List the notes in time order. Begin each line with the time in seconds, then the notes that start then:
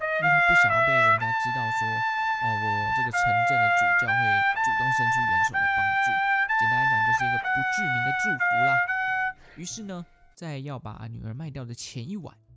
0.00 D#5
0.22 F5
0.69 E5
1.20 A5
3.12 F5
4.07 G5
4.55 A5
5.52 G5
6.48 A5
7.19 G5
7.43 F#5
8.39 F5
8.87 F#5